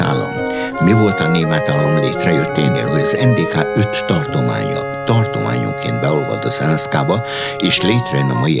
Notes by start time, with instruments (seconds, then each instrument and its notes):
0.00 tuba A#3, trombone C#4, horn A#4, trumpet F#5
0.35 tuba C4, trombone D#4
0.71 tuba C#4, trombone F4, horn G#4, trumpet F5
1.08 trombone F#4, horn A#4
1.40 tuba G#3, trombone G#4, horn C5, trumpet D#5
1.77 tuba F#3
2.11 tuba F3, horn C#5, trumpet F5
2.48 tuba C#3, trumpet F#5
2.84 tuba G#3, trumpet D#5
3.17 trombone D#4, horn C5
3.36 horn A#4
3.54 trombone G#4, horn C5, trumpet F#5
4.26 tuba C#3, horn C#5, trumpet F5
7.75 tuba F#3, trombone F#4, trumpet A#5
8.33 trombone F4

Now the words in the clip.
állam. Mi volt a német állam létrejötténél, hogy az NDK öt tartománya, tartományonként beolvad az NSZK-ba, és létrejön a mai